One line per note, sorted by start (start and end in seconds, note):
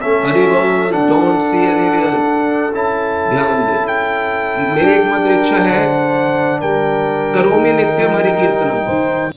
0.00 0.93 A3
0.00 0.89 C#4
0.00 5.23 A4
0.00 0.91 E5
0.89 2.71 D4
0.89 2.73 D4
0.89 2.74 F#5
2.73 4.78 C#4
2.73 4.78 E4
2.73 3.87 A5
3.87 5.68 G5
4.79 7.48 D4
4.79 5.69 D4
5.23 5.69 A#4
5.68 6.60 D3
5.68 6.60 C5
5.68 6.59 F#5
6.60 7.49 G3
6.60 8.85 A#4
6.60 9.32 G5
7.48 7.95 D#3
7.48 9.30 D#4
7.95 8.40 F3
8.42 8.87 G3
8.85 9.32 D#3
8.85 9.31 C5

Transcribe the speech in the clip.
हरि बोल डोंट सी एनीवेयर ध्यान दे। मेरी एकमात्र इच्छा है, करो में नित्यम हरि कीर्तनम